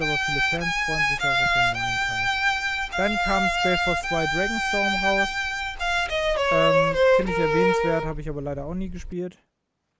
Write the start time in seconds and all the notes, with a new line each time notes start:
0.00 G5
0.61 G#5
1.19 F5
1.74 G5
2.92 F5
4.03 G5
5.79 F5
6.09 D#5
6.36 C#5
6.93 C5
7.26 A#4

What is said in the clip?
aber viele Fans, freuen sich auch auf den neuen Teil. Dann kam Spellforce 2 Dragonstorm raus. Ähm, Finde ich erwähnenswert, habe ich aber leider auch nie gespielt.